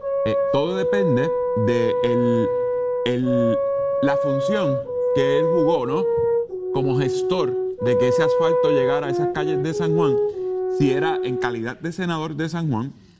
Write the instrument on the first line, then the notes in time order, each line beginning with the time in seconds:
horn
0.00 C#5
0.65 B4
3.23 C#5
4.85 B4
5.82 A#4
6.49 F#4
7.77 B4
9.04 F4
9.34 F#4
9.69 G#4
10.32 F#4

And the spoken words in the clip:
Eh, todo depende de la función que él jugó, ¿no? Como gestor de que ese asfalto llegara a esas calles de San Juan, si era en calidad de senador de San Juan,